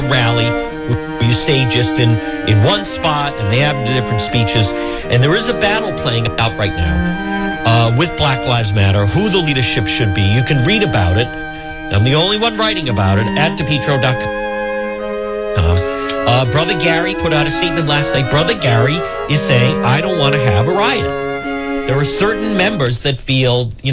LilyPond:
<<
  \new Staff \with { instrumentName = "violin" } { \time 4/4 \tempo 4 = 84 f''4 g''2.~ | g''4 f''2 dis''4~ | dis''4 g''2 f''4 | g''1~ |
g''2 ais''4 gis''4~ | gis''4 dis''4 e''4 fis''4 | gis''4 fis''4 e''4 dis''4~ | dis''4 f''2 dis''4 | }
  \new Staff \with { instrumentName = "violin" } { \time 4/4 ais'1 | c''2 ais'8 f'8 g'4~ | g'4 ais'2.~ | ais'1~ |
ais'2. c''4~ | c''2 cis''4 b'4~ | b'8 e''8 cis''8 dis''4 cis''4. | c''4 cis''4 gis'2 | }
  \new Staff \with { instrumentName = "viola" } { \time 4/4 d'4 dis'2.~ | dis'2 d'4 ais4~ | ais4 dis'2~ dis'8 d'8 | dis'1~ |
dis'1~ | dis'4 gis'2 fis'4 | e'4. dis'8 gis'8 g'16 gis'16 ais'4 | gis'2 cis'4 dis'4 | }
  \new Staff \with { instrumentName = "cello" } { \time 4/4 ais4 dis4 dis'4 d'4 | c'8 ais8 gis4 ais4 dis4~ | dis4. f8 g8 dis8 ais4 | dis1~ |
dis4 dis'4 g4 gis4~ | gis2 cis'4 dis'4 | e'8 cis'8 ais8 c'8 cis'8 ais8 g4 | gis4 cis4 cis'4 c'4 | }
>>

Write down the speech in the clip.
rally you stay just in, in one spot and they have different speeches. And there is a battle playing out right now uh, with Black Lives Matter, who the leadership should be. You can read about it. I'm the only one writing about it at depetro.com. Uh, Brother Gary put out a statement last night. Brother Gary is saying, I don't want to have a riot. There are certain members that feel, you